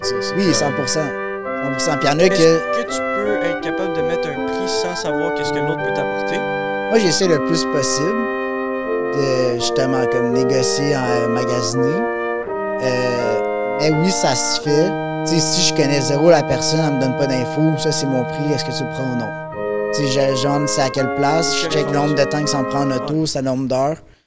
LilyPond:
<<
  \new Staff \with { instrumentName = "trumpet" } { \time 4/4 \tempo 4 = 83 d''2 e''4 d''4 | e''8 fis''8 g''2 fis''4 | g''2 dis''2~ | dis''4~ dis''16 d''4 dis''4.~ dis''16~ |
dis''16 d''4 dis''4 f''4.~ f''16~ | f''16 g''2.~ g''8.~ | g''2. dis''4 | c''4 f''4 dis''2 | }
  \new Staff \with { instrumentName = "horn" } { \time 4/4 b'2 c''4 d''4 | c''4 b'4 a'2 | b'2 g'2~ | g'16 f'2 g'4 f'8.~ |
f'4~ f'16 g'4 c''4 ais'8.~ | ais'1~ | ais'2. c''4~ | c''4 gis'4 ais'4 gis'4 | }
  \new Staff \with { instrumentName = "trombone" } { \time 4/4 g'1~ | g'2 e'4 d'4~ | d'2 c'2~ | c'4~ c'16 ais2 c'8.~ |
c'16 ais4 dis'2 d'8.~ | d'16 dis'2.~ dis'8.~ | dis'1~ | dis'4 cis'2 c'4 | }
  \new Staff \with { instrumentName = "tuba" } { \time 4/4 g2 c'4 b4 | c'8 d'8 e'8 b8 c'8 a8 d'8 d8 | g2 c'2~ | c'16 a4 ais4 g4 a8.~ |
a16 ais4 g4 gis4 ais8.~ | ais16 dis2.~ dis8.~ | dis2. gis4~ | gis4 cis'4 g4 gis4 | }
>>